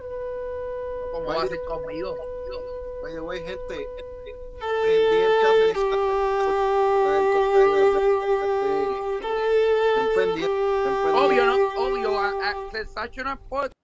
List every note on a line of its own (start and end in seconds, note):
0.00 4.60 B4
4.60 5.74 A4
5.74 9.20 G4
9.22 10.37 A4
10.40 12.70 G4